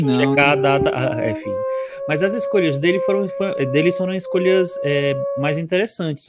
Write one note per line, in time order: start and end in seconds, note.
0.01 0.48 G#4
0.49 0.94 G4
0.94 1.41 D#4
1.41 1.88 C5
1.89 2.81 C#5
2.81 3.25 C5
3.25 4.18 C#5
4.22 4.68 C5
4.68 5.62 C#5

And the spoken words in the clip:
não, checar né? a data. Ah, é, enfim. Mas as escolhas dele foram, deles foram escolhas é, mais interessantes,